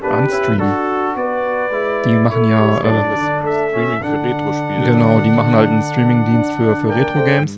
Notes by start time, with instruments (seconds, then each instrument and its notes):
0.00 tuba B3, trombone D4, horn G4, trumpet B4
0.28 tuba C#4, trombone E4
0.57 tuba D4, horn F#4, trombone F#4, trumpet A4
1.15 tuba B3, horn B4, trumpet D5
1.69 tuba G#3, trombone E4
2.29 tuba A3, horn A4, trumpet C#5
2.58 tuba G3
2.83 tuba F#3, trombone D4, trumpet D5
3.13 tuba D3
3.42 tuba A3, trumpet E5
3.71 trombone C#4
4.00 tuba D3, trombone D4, trumpet F#5
6.30 tuba D4
6.85 tuba A#3, horn A#4, trumpet G5
7.15 tuba A3, horn C5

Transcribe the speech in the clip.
Unstream. Die machen ja. Das war dann äh, das Streaming für Retro-Spiele. Genau, die machen halt einen Streaming-Dienst für, für Retro-Games.